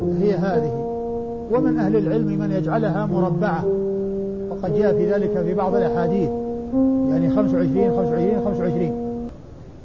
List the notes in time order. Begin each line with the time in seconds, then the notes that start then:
0.00 F3
0.51 A#3
1.54 D#3
3.09 F3
3.61 G3
4.66 G#3
5.68 A#3
6.71 C4
7.75 A#3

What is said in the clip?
هي هذه. ومن أهل العلم من يجعلها مربعة. وقد جاء في ذلك في بعض الأحاديث. يعني 25 25 25